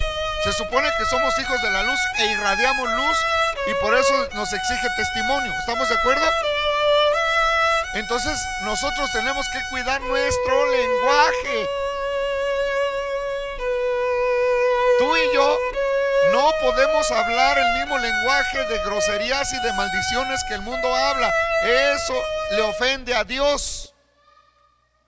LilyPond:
\new Staff \with { instrumentName = "violin" } { \time 4/4 \tempo 4 = 84 dis''4 e''4 fis''4 gis''4 | e''4 cis''4 fis''2 | e''4 d''4 e''4 fis''4~ | fis''2 b'2 |
cis''2. b'4~ | b'2 cis''4 dis''4 | f''4 fis''4 dis''4 fis''4~ | fis''4 e''2 dis''4 | }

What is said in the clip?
se supone que somos hijos de la luz e irradiamos luz y por eso nos exige testimonio. ¿Estamos de acuerdo? Entonces nosotros tenemos que cuidar nuestro lenguaje. Tú y yo no podemos hablar el mismo lenguaje de groserías y de maldiciones que el mundo habla. Eso le ofende a Dios.